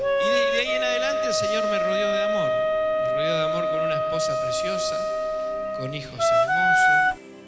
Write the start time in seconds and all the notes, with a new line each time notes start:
0.00 C#5
0.64 D#5
6.18 E5
6.46 F#5